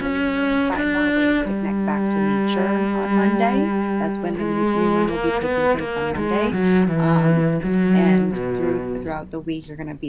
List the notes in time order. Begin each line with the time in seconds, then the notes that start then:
0.00 C#4
0.75 D4
1.45 G3
4.38 G#3
5.08 A#3
5.42 B3
5.79 A#3
6.16 G#3
6.52 F#3
6.87 E3
7.63 F#3
8.32 B2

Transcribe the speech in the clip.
the new moon, find more ways to connect back to nature on Monday. That's when the new moon will be taking place on Monday. Um, and through throughout the week, you're going to be